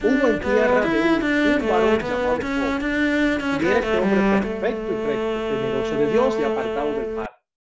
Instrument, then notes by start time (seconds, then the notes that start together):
cello
0.00 D4
0.42 B3
0.82 E4
1.21 D4
1.60 A3
2.01 B3
2.41 C#4
2.80 D4
3.40 C#4
3.62 B3
3.82 A3
4.02 G3
4.43 A3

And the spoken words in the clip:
Hubo en tierra de Uz un varón llamado Job, y era este hombre perfecto y recto, temeroso de Dios y apartado del mal.